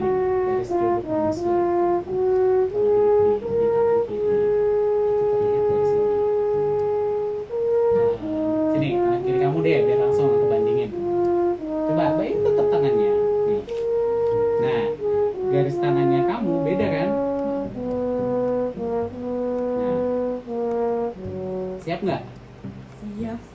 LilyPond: \new Staff \with { instrumentName = "horn" } { \time 4/4 \tempo 4 = 88 fis'4 f'8 dis'8 f'4 fis'4 | gis'4 ais'4 gis'2~ | gis'2. ais'4 | dis'4 f'8 fis'8 gis'2 |
f'4 dis'4 gis'2 | ais'2 gis'8 fis'8 f'4 | cis'2 b4. ais8 | b2 ais4 fis4 | }